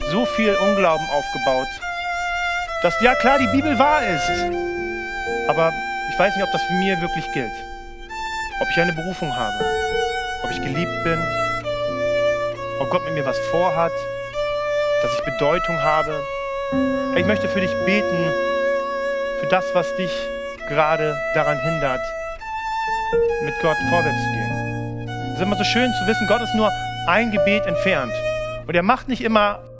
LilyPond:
\new Staff \with { instrumentName = "violin" } { \time 4/4 \tempo 4 = 67 d''4 g''4 f''4 e''4 | f''4 g''2.~ | g''4 a''8 g''8 fis''2 | e''4 d''4 cis''2 |
d''4 e''4 cis''2~ | cis''2. e''4~ | e''4 a''4 gis''2 | fis''2. dis''4 | }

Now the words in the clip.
so viel Unglauben aufgebaut, dass ja klar die Bibel wahr ist, aber ich weiß nicht, ob das für mich wirklich gilt. Ob ich eine Berufung habe, ob ich geliebt bin, ob Gott mit mir was vorhat, dass ich Bedeutung habe. Ich möchte für dich beten, für das, was dich gerade daran hindert, mit Gott vorwärts zu gehen. Es ist immer so schön zu wissen, Gott ist nur ein Gebet entfernt. Und er macht nicht immer